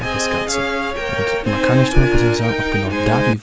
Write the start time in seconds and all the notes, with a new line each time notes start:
0.00 C4 G#4 D#5 G#5
0.46 C#4 C#5 F5
0.95 A#3 A#4 G5
1.43 C4 D#4 C5 G#5
1.91 D4 F4 A#4
2.37 D#4 G5
2.90 G#3 C5 G#5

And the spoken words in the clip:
auch das Ganze. Und man kann nicht hundertprozentig sagen, ob genau da die